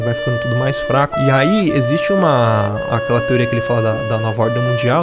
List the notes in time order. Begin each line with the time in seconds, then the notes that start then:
0.00 D5
1.10 E5
1.66 D5
2.73 C#5
4.38 D5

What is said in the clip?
Vai ficando tudo mais fraco. E aí existe uma a, aquela teoria que ele fala da, da nova ordem mundial